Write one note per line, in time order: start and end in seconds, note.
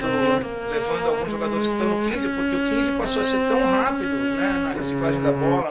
0.00 0.41 C4
0.41 1.26 A#3
1.26 2.13 G#3
2.14 3.01 C#4
3.04 3.86 C4
3.86 4.73 C#4
4.79 5.62 C#3